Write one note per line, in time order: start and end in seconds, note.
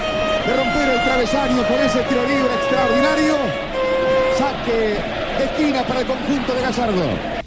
0.00 0.41 D#5
0.42 1.24 F5
1.24 2.05 D#5
2.05 3.69 C#5
3.72 4.54 C5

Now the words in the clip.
de romper el travesaño con ese tiro libre extraordinario. Saque de esquina para el conjunto de Gallardo.